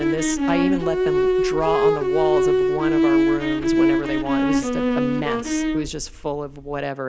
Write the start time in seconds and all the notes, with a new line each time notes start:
0.00 E4
0.18 D#4
0.37 C#4
0.81 F#4
1.61 G#4
2.01 F#4
2.79 E4
3.40 D#4
3.63 E4
4.04 D#4
4.25 C#4
4.62 B3
5.24 A#3
5.44 D#4